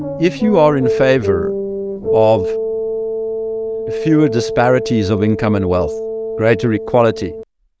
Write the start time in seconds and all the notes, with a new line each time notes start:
0.00 C#4
0.40 B3
0.79 A3
1.22 G3
2.04 A3